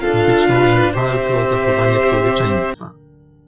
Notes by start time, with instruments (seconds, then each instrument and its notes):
0.00 cello D4, viola F4, violin A4 F5
0.48 violin B4
0.92 viola G4, violin C5 E5
0.98 cello C4